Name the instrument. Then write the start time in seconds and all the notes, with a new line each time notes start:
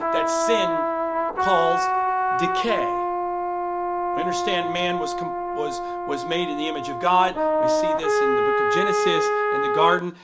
trombone
0.00 E4
1.36 F#4
2.66 F4
7.35 D#4
8.02 G#4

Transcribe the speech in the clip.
that sin caused decay. We understand man was was was made in the image of God. We see this in the book of Genesis in the garden,